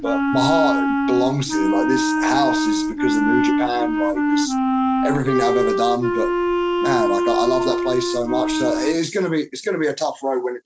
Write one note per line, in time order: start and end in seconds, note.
0.00 1.46 C#4
1.46 2.94 D#4
2.94 3.69 D4
3.75 4.12 D#4
4.12 4.45 D4
4.45 5.20 C4
5.24 5.99 G4
5.99 8.22 F4
8.22 8.96 D#4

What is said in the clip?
But my heart belongs here. Like this house is because of New Japan. Like this, everything that I've ever done. But man, like I, I love that place so much. So it is going to be, it's going to be a tough road when it